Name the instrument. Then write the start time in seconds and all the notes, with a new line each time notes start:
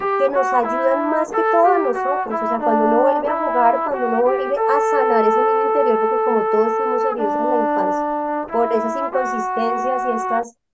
trombone
0.00 G4
0.34 F#4
0.63 E4
1.33 A4
1.64 G4
1.94 F#4
2.30 E4
2.59 D4
3.26 E4
3.91 F#4
4.25 G4
4.56 A4
7.17 D4
8.48 E4
9.12 F#4